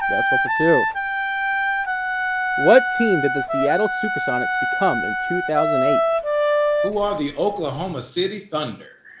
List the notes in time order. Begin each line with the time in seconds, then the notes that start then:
0.00 G5
0.46 A5
0.93 G5
1.85 F#5
3.47 E5
3.67 F#5
5.53 E5
6.22 D5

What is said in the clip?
Basketball for 2. What team did the Seattle Supersonics become in 2008? Who are the Oklahoma City Thunder?